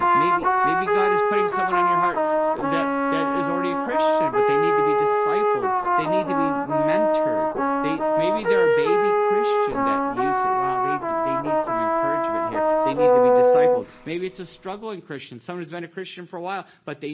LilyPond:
\new Staff \with { instrumentName = "trombone" } { \time 4/4 \tempo 4 = 139 f'4 fis'4 gis'4. fis'8 | f'4 dis'4 cis'2~ | cis'4 dis'4 gis'2~ | gis'4 fis'8 f'8 dis'8 cis'4 dis'8~ |
dis'4. cis'4 dis'4 ais'8~ | ais'8 gis'2 cis'4 fis'8~ | fis'4. e'4 dis'8 e'4~ | e'4 dis'4 b2 | }